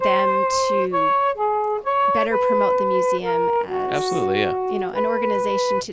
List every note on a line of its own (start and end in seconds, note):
0.00 0.90 C5
0.90 1.34 C#5
1.34 1.80 G#4
1.83 2.28 C#5
2.29 3.21 B4
3.22 3.66 A#4
3.66 4.92 F#4
4.92 5.84 B4